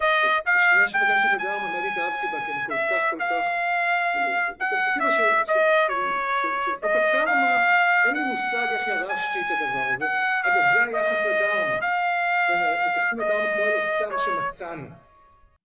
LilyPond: \new Staff \with { instrumentName = "trumpet" } { \time 4/4 \tempo 4 = 132 dis''4 f''4 g''4 gis''4~ | gis''2 e''4 f''4~ | f''2 fis''4 e''4 | dis''4 cis''2 dis''4 |
f''2 fis''2 | gis''2 fis''4 f''4 | dis''2 f''2~ | f''4 dis''2 cis''4 | }